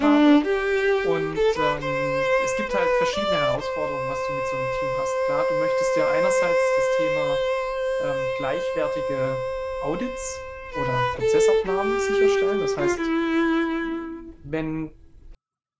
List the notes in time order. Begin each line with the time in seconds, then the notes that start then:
0.00 D4
0.44 G4
1.35 A4
1.55 B4
1.81 C5
2.69 B4
3.12 D5
3.59 C5
10.72 B4
11.20 A4
11.66 G4
12.78 F4
12.97 E4